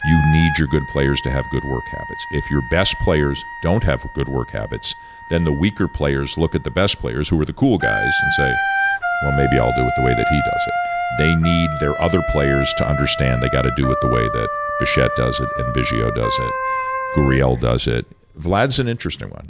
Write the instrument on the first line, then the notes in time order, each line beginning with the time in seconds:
trumpet
0.00 G#5
0.59 A#5
7.80 G5
9.01 F5
11.42 E5
13.82 D5
16.22 C5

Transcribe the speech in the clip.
You need your good players to have good work habits. If your best players don't have good work habits, then the weaker players look at the best players who are the cool guys and say, well, maybe I'll do it the way that he does it. They need their other players to understand they got to do it the way that Bichette does it and Biggio does it, Gurriel does it. Vlad's an interesting one.